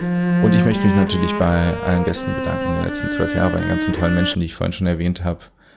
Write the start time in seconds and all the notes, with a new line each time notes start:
0.00 F3
0.71 G3
1.07 G#3
1.44 A#3
2.15 C4
2.87 D4
3.58 D#4
4.00 D4